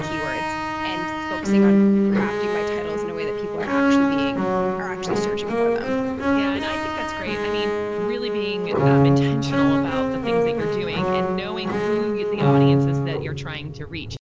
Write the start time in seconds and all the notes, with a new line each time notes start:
0.00 D#4
1.43 G3
2.18 G#3
3.66 C#4
4.36 F#3
5.12 G#3
5.48 A#3
5.82 C4
6.19 C#4
6.58 D#4
7.26 G#3
8.78 C#3
9.50 C#4
9.87 C4
10.23 A#3
10.58 G#3
10.95 F#3
11.70 G#3
12.41 C#3